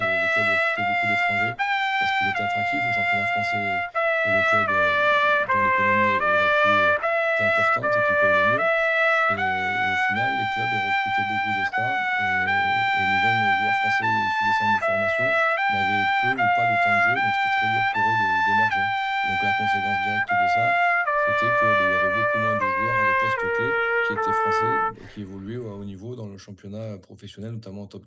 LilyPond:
\new Staff \with { instrumentName = "trumpet" } { \time 4/4 \tempo 4 = 77 e''4 f''4 g''4 f''4~ | f''4 e''4 d''4 c''4 | d''4 e''4 d''4 e''4 | fis''4 g''2 fis''4 |
g''2 a''4 e''4 | g''4 f''4 g''4 a''4 | g''2 f''4 d''4~ | d''4 c''4 ais'4 a'4 | }